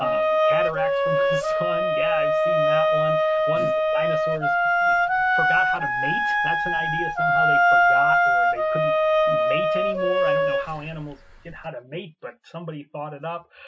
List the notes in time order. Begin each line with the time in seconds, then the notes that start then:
0.00 D#5
0.74 C#5
1.41 D#5
4.40 F5
5.07 F#5
5.77 G#5
7.15 F5
8.55 D#5
9.94 C#5